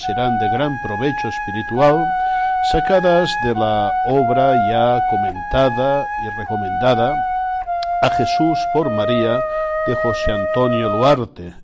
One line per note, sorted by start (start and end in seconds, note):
0.00 0.59 F#5
0.59 1.74 G#5
1.74 2.92 F#5
2.92 3.51 G#5
3.53 4.12 F#5
4.14 4.71 F5
4.71 5.30 F#5
5.33 6.46 G#5
6.46 7.64 F#5
7.65 8.81 F5
8.81 11.16 D#5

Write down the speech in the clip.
serán de gran provecho espiritual sacadas de la obra ya comentada y recomendada a Jesús por María de José Antonio Luarte,